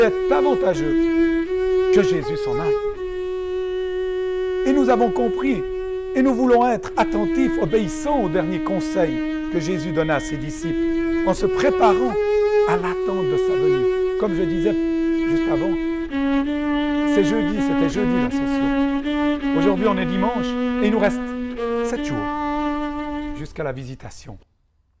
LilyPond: \new Staff \with { instrumentName = "viola" } { \time 4/4 \tempo 4 = 82 fis'4 e'4 fis'4 gis'4 | fis'1~ | fis'4. e'4 dis'4.~ | dis'2~ dis'8 e'4 fis'8~ |
fis'8 gis'4 fis'2 e'8~ | e'2 cis'8 d'4. | cis'8 b8 cis'4 d'8 cis'8 b4~ | b4. ais8 d'2 | }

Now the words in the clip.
est avantageux que Jésus s'en aille. Et nous avons compris, et nous voulons être attentifs, obéissants au dernier conseil que Jésus donna à ses disciples, en se préparant à l'attente de sa venue. Comme je disais juste avant, c'est jeudi, c'était jeudi l'ascension. Aujourd'hui, on est dimanche, et il nous reste sept jours jusqu'à la visitation